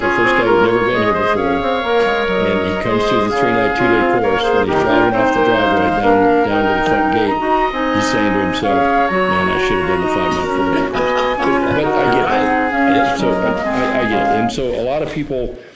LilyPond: <<
  \new Staff \with { instrumentName = "flute" } { \time 4/4 \tempo 4 = 132 cis''2 dis''4 f''4~ | f''4 dis''2~ dis''16 f''8.~ | f''2~ f''16 g''4.~ g''16~ | g''16 f''2 g''4.~ g''16 |
ais''4 gis''2 f''4 | ais''1 | gis''2 fis''2 | f''4 dis''2 f''4 | }
  \new Staff \with { instrumentName = "oboe" } { \time 4/4 gis'4 ais'8 cis''4 c''8 cis''4~ | cis''2~ cis''16 c''4 gis'8.~ | gis'4~ gis'16 cis''8 c''8 ais'4 c''8.~ | c''4~ c''16 ais'2~ ais'8. |
dis''2. cis''4~ | cis''2 dis''4 ais'4 | dis''4 cis''8 b'8 ais'4 gis'4~ | gis'4 ais'4 gis'2 | }
  \new Staff \with { instrumentName = "clarinet" } { \time 4/4 f'2 gis'2 | ais'2~ ais'16 gis'4.~ gis'16~ | gis'16 f'4 ais'8 gis'8 g'8 f'8 dis'8.~ | dis'4~ dis'16 d'4 dis'4.~ dis'16~ |
dis'16 fis'8. dis'2 gis'4 | fis'1~ | fis'4 f'4 fis'4 dis'4 | cis'4. c'16 ais16 c'4 gis4 | }
  \new Staff \with { instrumentName = "bassoon" } { \time 4/4 cis'8 c'8 ais4 gis4 cis'8 c'8 | ais8 gis8 fis4~ fis16 gis4 cis8.~ | cis16 cis'8 c'8 ais4 dis'8 d'8 c'8 ais16~ | ais16 gis4 ais4 dis4.~ dis16~ |
dis16 dis'8. c'2 cis'4 | fis4 fis'8 f'8 dis'4 cis'4 | b4 cis'4 dis'4 c'4 | cis'4 fis4 gis4 cis4 | }
>>